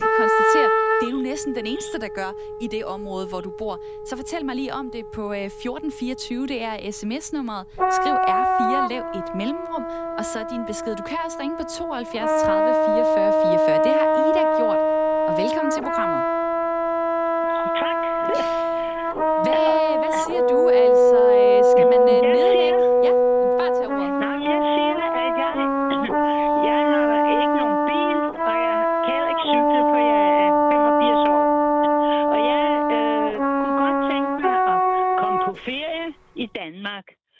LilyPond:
\new Staff \with { instrumentName = "trombone" } { \time 4/4 \tempo 4 = 54 a'4 gis'2.~ | gis'2. fis'4 | e'2. dis'4~ | dis'2~ dis'16 e'4.~ e'16~ |
e'4~ e'16 dis'4 b4.~ b16~ | b4. cis'8 d'8 e'8 cis'8 d'8~ | d'4. e'4 d'4.~ | d'2 cis'4 fis'4 | }